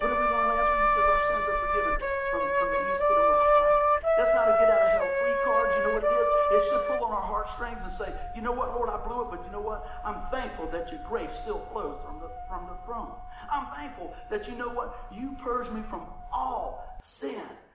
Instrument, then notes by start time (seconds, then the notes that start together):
flute
0.00 D5
2.00 C#5
2.99 D5
4.03 E5
5.00 C#5
6.01 D5
7.00 F#5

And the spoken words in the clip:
What did we learn last week? He says our sins are forgiven from, from the east to the west, right? That's not a get out of hell free card. You know what it is? It should pull on our heartstrings and say, you know what, Lord, I blew it, but you know what? I'm thankful that your grace still flows from the, from the throne. I'm thankful that you know what? You purged me from all sin,